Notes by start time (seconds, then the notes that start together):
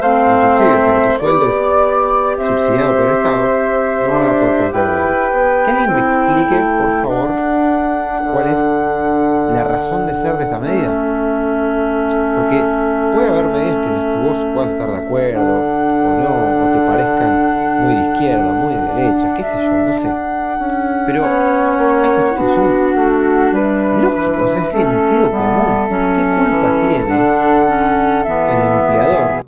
0.00 A3 C4 C5 F5
0.58 E5
1.18 B3 G4 D5
2.37 C4 C5 E5
4.11 D4
4.71 E4 B4 G5
5.31 B3
5.86 C4 E4 A4
6.49 A3
7.06 D4 F#5
8.23 D3
10.58 A3 C#4 E5
15.30 D3 D4 F#5
18.84 D4
19.40 E5
20.01 F#5
20.58 C#4
21.18 B3 C#4 C#5
21.77 A#3
22.34 B3 D4 F#4
22.94 A3
23.51 G3 B4 E5
24.15 E3
24.71 A3 C#4 A4
25.31 G3 B3
25.88 F#3 C#4
26.49 E3
27.05 D3 D4 F#5
27.66 C#4
28.23 E3 B3 E5
28.83 G#4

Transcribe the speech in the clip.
de un subsidio, o sea que tu sueldo es subsidiado por el Estado, no van a poder comprar dólares. Que alguien me explique, por favor, cuál es la razón de ser de esta medida. Porque puede haber medidas que en las que vos puedas estar de acuerdo o no, o te parezcan muy de izquierda, muy de derecha, qué sé yo, no sé. Pero hay cuestiones que son lógicas, o sea, es sentido común. ¿Qué culpa tiene el empleador